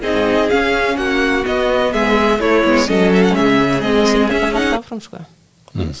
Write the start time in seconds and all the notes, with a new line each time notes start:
0.00 C4 D#4 G#4 D#5
0.49 C#4 F5
0.96 A#3 F#4 F#5
1.43 B3 D#5
1.92 G#3 G#4 E5
2.39 A3 E4 C#5
2.64 G#3 B3
2.86 F#3 C#4 A4 D#5
3.12 E5
3.22 F#5
3.34 C#3 G#4 E5
3.80 G#3 C4 D#5
4.29 C#4 E5
4.53 D#4 F#5